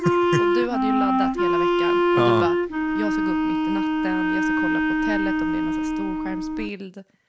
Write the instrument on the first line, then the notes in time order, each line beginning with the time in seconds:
clarinet
0.00 F4
0.68 C4
1.35 F4
2.68 D#4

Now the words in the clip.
och du hade ju laddat hela veckan. Och Ja. du bara, jag ska gå upp mitt i natten, jag ska kolla på hotellet om det är någon storskärmsbild.